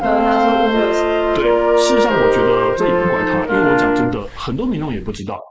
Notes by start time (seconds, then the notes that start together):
0.00 A3 C4 C5 F5
0.71 F4 D#5
1.41 A#3 A#4 D5
2.08 D#3 G4 C5
2.76 F3 F4 A4
3.12 D#4
3.44 A#2 D4 F4 A#4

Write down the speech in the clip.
对，他是误会对，事实上我觉得这也不怪他，因为我讲真的，很多民众也不知道。